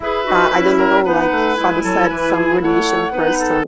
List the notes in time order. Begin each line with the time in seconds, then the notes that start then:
0.00 E4 G#4 B4 E5
0.24 D#4 F#4
0.51 C#4 E4
0.77 A#4
1.04 B3 D#4 B4 F#5
1.31 A3
1.54 G#3 E4 G#5
1.83 F#3 A4
2.09 E3 B4
2.33 G#4
2.61 A3 C#5 F#5
3.10 B3 D#4 B4
3.39 A4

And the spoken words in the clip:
uh, I don't know, like Father said, some religion person